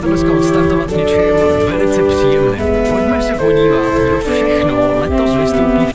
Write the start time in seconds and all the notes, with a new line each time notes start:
0.00 E3 E4 G4 C#5
0.88 F#3 D4 A4 D5
1.70 G3 G4 B4
2.55 G#3 B3 B4 E5
3.38 A3 E4 A4 C5
4.24 B3 D4 D5
4.66 G4
5.09 C4 E5
5.49 B3